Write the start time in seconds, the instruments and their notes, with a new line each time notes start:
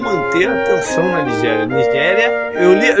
0.00 tuba C#4, trombone F4, horn G#4, trumpet F5
0.40 tuba C4, trombone A#4, horn C#5, trumpet G5
0.65 tuba A#3
0.84 tuba C4, trombone D#4, horn C5, trumpet G#5
1.07 tuba D4, trombone F4
1.24 tuba D#4, trombone G4, horn A#4, trumpet G5
1.46 trombone G#4, horn C5
1.69 tuba A#3, trombone A#4, horn D5, trumpet F5
2.54 tuba D#4, horn D#5, trumpet G5
2.74 tuba D4